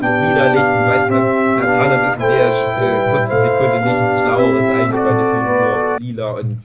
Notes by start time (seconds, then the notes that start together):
0.00 B3 D4 G4 G5
0.55 F5
1.08 C4 E5
1.61 B3 D4 F5
2.18 A3 E4 C5 G5
2.74 G3 B4
3.27 A3 C5 F5
3.81 B3 D4 G4
4.34 C4 E4 E5
4.89 F#4 A4
4.95 D5
5.44 B3 B4
5.71 A4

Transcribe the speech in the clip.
das lila Licht und du weißt genau, ja, Thanos ist in der äh, kurzen Sekunde nichts Schlaueres eingefallen, deswegen nur lila und